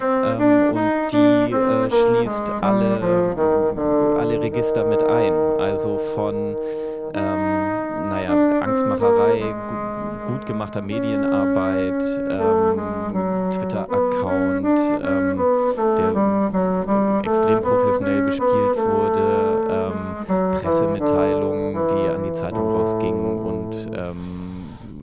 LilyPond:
\new Staff \with { instrumentName = "bassoon" } { \time 4/4 \tempo 4 = 80 c'8 d'8 dis'8 d'8 c'8 ais8 gis8 g8 | f8 dis8 d4 dis2~ | dis4. dis'4. d'8 c'8 | ais8 gis2 cis'4.~ |
cis'8 a8 gis8 fis4 b8 cis'8 d'8 | cis'8 b8 a8 g8 fis8 g8 a8 b8 | cis'8 b8 a4. gis8 fis8 e8 | d4 e4 a,2 | }